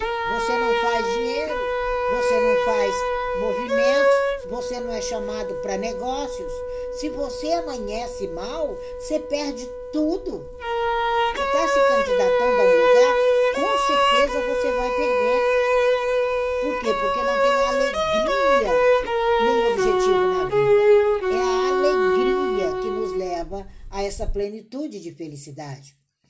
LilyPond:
\new Staff \with { instrumentName = "violin" } { \time 4/4 \tempo 4 = 82 ais'2 b'2~ | b'4 cis''4 b'2~ | b'1~ | b'2~ b'8 ais'4 cis''8~ |
cis''8 b'2 cis''4 b'8~ | b'2. cis''4~ | cis''8 dis''8 cis''8 b'8 ais'4 fis'4 | gis'4 fis'2. | }